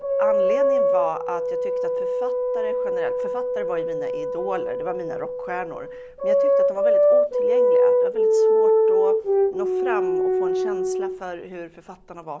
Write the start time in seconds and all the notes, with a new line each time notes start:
0.00 C#5
1.12 B4
6.18 C#5
6.74 D5
7.31 B4
8.13 A4
9.24 G4
9.52 F#4